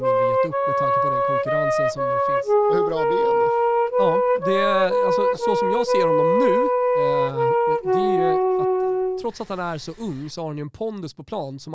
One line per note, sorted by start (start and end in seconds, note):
0.00 0.49 C5
0.49 1.44 C#5
1.44 1.93 D#5
1.94 2.43 C#5
2.43 2.91 G#4
2.93 3.90 A#4
3.90 4.38 B4
4.38 4.87 C#5
4.87 5.36 B4
5.38 5.85 A#4
5.85 7.31 B4
7.33 7.80 A#4
7.80 9.27 F#4